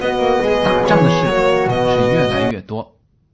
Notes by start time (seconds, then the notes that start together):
0.00 B3 F#4 D#5
0.18 A#3
0.41 G#3 G#4
0.63 F#3
0.85 E3 C#5
1.24 F#3 A#3 F#4
1.66 B2 B3 D#5
2.30 C#4